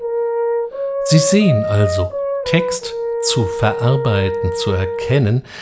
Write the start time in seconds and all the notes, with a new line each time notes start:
0.00 A#4
0.71 C#5
1.39 D#5
2.10 C#5
2.43 B4
2.81 A#4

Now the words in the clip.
Sie sehen also, Text zu verarbeiten, zu erkennen,